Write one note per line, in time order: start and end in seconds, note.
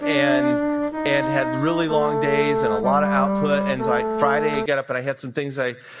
0.00 0.92 D4
0.92 1.85 D#4
1.88 2.82 A3
2.82 3.75 G3
3.78 4.66 A3